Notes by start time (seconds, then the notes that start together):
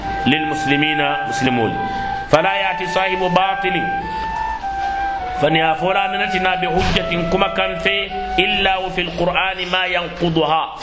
0.00 G5
2.30 A5
3.42 G5
4.00 A5
4.61 G5
5.18 F#5
5.48 G5
5.76 F#5
6.90 E5
8.07 F#5